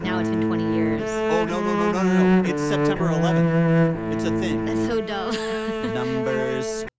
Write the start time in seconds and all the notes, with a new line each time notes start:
0.02 A2
0.99 A3
1.50 G#3
1.95 F#3
2.46 D3
2.98 E3
3.94 A2
4.91 A3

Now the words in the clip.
now it's been 20 years Oh, no, no, no, no, no, no. It's September 11th. It's a thing. that's so dumb numbers,